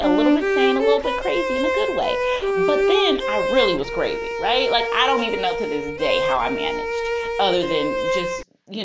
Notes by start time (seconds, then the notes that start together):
0.01 D4
0.40 G4
0.79 A4
1.03 B4
1.21 C5
2.01 B4
2.40 G4
3.18 C5
3.83 A#4
5.98 C5
6.39 A#4
7.61 C5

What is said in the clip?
A little bit sane, a little bit crazy in a good way. But then I really was crazy, right? Like I don't even know to this day how I managed, other than just you